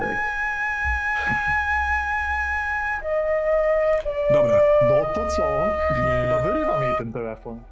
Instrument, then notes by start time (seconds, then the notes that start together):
flute
0.00 G#5
3.00 D#5
4.04 D5
5.01 D#5